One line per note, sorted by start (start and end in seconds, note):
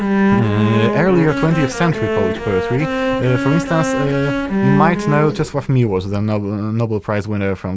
0.00 0.43 G3
0.43 1.07 G#3
1.08 1.28 C#3
1.28 1.49 C#4
1.51 1.70 C4
1.70 1.92 A#3
1.93 2.36 A3
2.37 2.80 A#3
2.80 3.23 C4
3.26 3.66 C#4
3.66 4.09 C4
4.10 4.49 C#4
4.49 4.92 G3
4.92 5.35 G#3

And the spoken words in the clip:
uh, earlier 20th century Polish poetry. Uh, for instance, uh, you might know Czesław Miłosz, the Nobel, Nobel Prize winner from